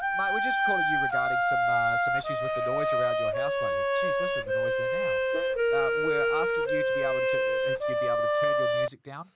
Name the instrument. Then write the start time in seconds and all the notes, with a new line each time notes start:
clarinet
0.00 G5
1.11 F5
2.23 D#5
3.32 C#5
4.45 C5
5.55 A#4
6.66 C5
7.79 D5